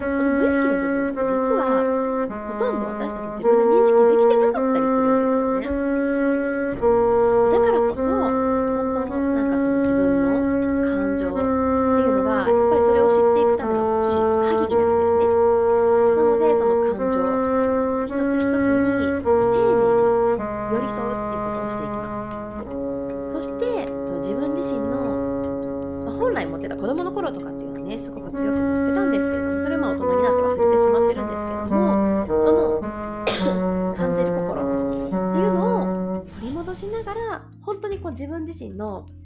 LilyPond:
\new Staff \with { instrumentName = "bassoon" } { \time 4/4 \tempo 4 = 53 cis'4 c'4 gis4 ais4 | c'4 cis'4 ais4 c'4 | cis'2 c'4 ais4 | a4 ais2 c'4 |
cis'4 ais4 gis2 | cis1~ | cis4 cis'4. b8 ais8 gis8 | g8 dis8 gis8 fis8 f8 cis8 fis4 | }